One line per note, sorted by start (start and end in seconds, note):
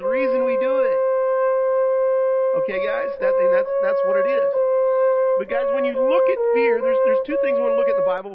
0.00 2.70 C5
2.70 3.16 C#5
3.19 3.64 C5
3.65 4.52 C#5
4.52 5.43 C5
5.48 5.93 C#5
5.93 6.36 C5
6.36 6.79 A#4
6.79 7.24 C5
7.28 8.18 C#5